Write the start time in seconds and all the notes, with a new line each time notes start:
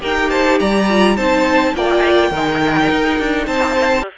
0.00 D#4 G4 A#4 G5
0.29 C5 A5
0.59 G3 D5 A#5
0.89 F4
1.16 C4 D#4 C5 A5
1.74 A#3 F4 D5 G5
2.30 D#3 D#4 A#4
2.90 D#4
3.19 D4
3.46 C4 C5 A5